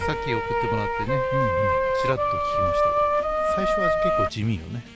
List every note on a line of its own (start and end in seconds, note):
0.00 1.06 A#4
1.07 2.14 C5
2.15 3.21 D5
3.21 4.29 D#5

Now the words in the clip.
さっき送ってもらってね、うんちらっと聞きましたが、最初は結構地味よね。